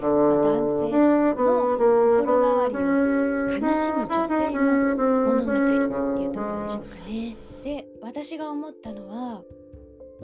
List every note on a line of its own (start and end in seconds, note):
0.00 0.90 D3
0.90 1.35 D4
1.35 1.78 B3
1.78 2.23 A#3
2.24 2.70 B3
2.72 3.61 C#4
3.61 4.06 D#4
4.09 4.28 E4
4.28 4.51 D#4
4.52 4.96 C#4
4.96 5.42 C4
5.45 5.88 C#4
5.88 6.34 C#3
6.34 6.79 G#3